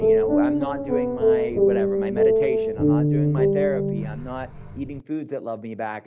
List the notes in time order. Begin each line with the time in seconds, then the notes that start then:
0.00 A3
0.28 D4
0.59 C#4
0.89 B3
1.19 A3
1.55 G3
2.15 A3
2.78 D3
3.36 G3